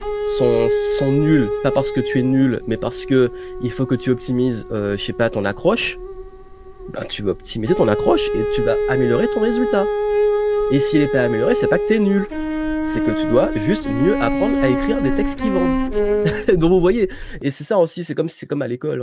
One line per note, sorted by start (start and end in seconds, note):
0.01 2.56 G#4
2.56 7.67 F#4
7.67 12.28 G#4
12.29 13.82 D#4
13.82 15.36 C#4
15.38 15.90 C4
15.90 16.41 G#3